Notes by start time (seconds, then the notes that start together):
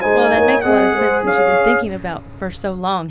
0.00 G#3 D#4 C5 G#5
0.34 A#3 C#5
0.61 C4 G#4 D#5 F#5
0.92 G#3 C5
1.23 C#4 C#5 F5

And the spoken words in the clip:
Well, that makes a lot of sense since you've been thinking about for so long